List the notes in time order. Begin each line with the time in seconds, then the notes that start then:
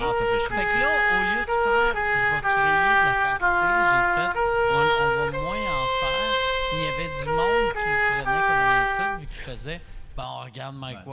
0.00 A#4
0.50 G#4
1.47 A#4
1.94 G#4
2.42 G4
3.40 F4
4.34 A#4
5.32 C5
7.25 A#4
7.74 G#4
8.24 G4